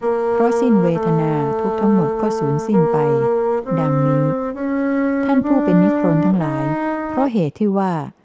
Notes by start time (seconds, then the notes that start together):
0.01 A#3
0.93 A3
2.71 A#3
3.64 C4
4.54 C#4
5.42 D4
6.38 D#4